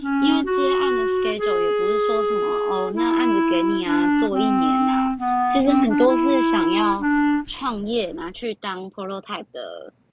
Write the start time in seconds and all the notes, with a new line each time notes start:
0.00 C#4
0.43 F#4
1.37 G#4
2.93 E4
3.83 D4
4.31 C4
5.17 B3
5.63 C4
5.86 D4
6.06 E4
6.98 D4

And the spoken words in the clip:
因为接案的 schedule 也不是说什么哦，那案子给你啊，做一年啊，其实很多是想要 创业拿去当 prototype 的